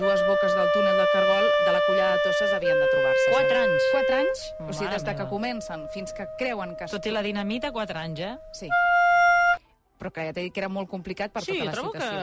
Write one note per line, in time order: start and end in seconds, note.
0.00 2.61 D5
2.62 4.36 C5
4.36 8.69 D#5
8.69 9.56 F5